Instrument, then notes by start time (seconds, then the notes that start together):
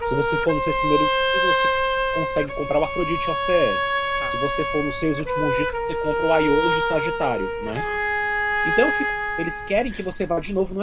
oboe
0.00 A#4
0.47 C5
2.48 C#5
5.25 B4
5.73 A#4
7.74 G#4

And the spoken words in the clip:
Se você for nos seis primeiros dias, você consegue comprar o Afrodite OCE. Tá. Se você for nos seis últimos dias, você compra o Aiolo de Sagitário, né? Uhum. Então eu fico, eles querem que você vá de novo no